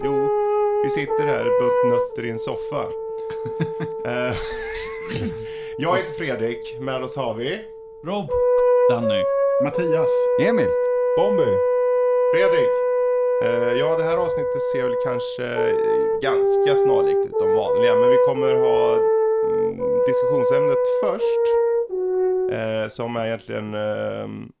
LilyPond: \new Staff \with { instrumentName = "horn" } { \time 4/4 \tempo 4 = 85 gis'4. a'8 b'4 a'4~ | a'1~ | a'2.~ a'8. b'16~ | b'8. cis''4 b'2~ b'16~ |
b'1~ | b'2 a'4 g'4~ | g'8 a'8 b'4 a'2 | b'2 ais'4 fis'4 | }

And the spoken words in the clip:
Jo, vi sitter här bunt nötter i en soffa. Eh, Jag heter Fredrik, med oss har vi Rob. Danny. Mattias. Emil. Bomby. Fredrik. Eh, Ja, det här avsnittet ser väl kanske eh, ganska snarlikt ut de vanliga, men vi kommer ha mm, diskussionsämnet först. Eh, som är egentligen eh,